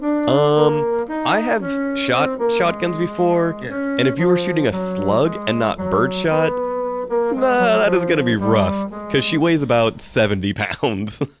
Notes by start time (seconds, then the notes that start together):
0.00 D4
0.55 A#3
1.07 D#4
1.60 C#4
2.12 C4
2.38 A#3
2.63 G#3
3.68 C#4
4.17 F3
4.71 F#3
5.22 G#3
5.77 F#3
6.28 B3
7.09 A#3
7.35 G#3
7.58 F#3
7.84 F3
8.39 G3
8.90 G#3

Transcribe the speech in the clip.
um, I have shot shotguns before, Yeah. and if you were shooting a slug and not birdshot, nah, that is going to be rough because she weighs about seventy pounds.